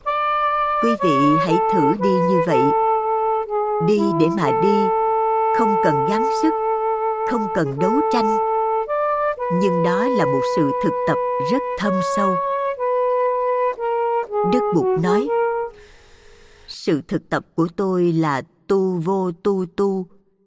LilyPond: \new Staff \with { instrumentName = "saxophone" } { \time 4/4 \tempo 4 = 122 d''2 cis''4 a'4 | b'4 a'2 gis'4 | e'4 a'2.~ | a'2.~ a'8 gis'16 a'16~ |
a'2 d''4 b'4~ | b'1 | cis''2 b'2 | ais'4 gis'4 fis'8 gis'8 ais'4 | }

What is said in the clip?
Quý vị hãy thử đi như vậy. Đi để mà đi, không cần gắng sức, không cần đấu tranh. Nhưng đó là một sự thực tập rất thâm sâu. Đức Bụt nói, sự thực tập của tôi là tu vô tu tu